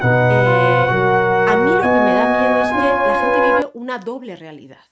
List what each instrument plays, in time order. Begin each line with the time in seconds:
0.00 tuba B2, trombone D#4, horn B4, trumpet F#5
0.45 trombone F4
0.87 tuba F#3, trombone F#4, horn A#4
1.81 tuba B3, horn D#5, trumpet G#5
2.70 tuba C#4, trombone F4, horn C#5
3.20 horn B4